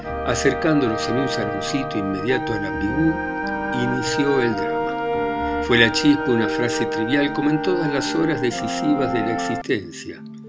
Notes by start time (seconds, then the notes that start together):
0.00 D#3 A#3 G4 D#5
2.25 D#4 A#4 G5
2.84 F3
3.40 G3
4.00 D#3
4.52 A#3 F5
5.10 D4
5.67 D#3 D#4 G5
7.40 D4
8.49 F3 C4 F5
9.08 A4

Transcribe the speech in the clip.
acercándolos en un saloncito inmediato al ambigú, inició el drama. Fue la chispa una frase trivial como en todas las horas decisivas de la existencia.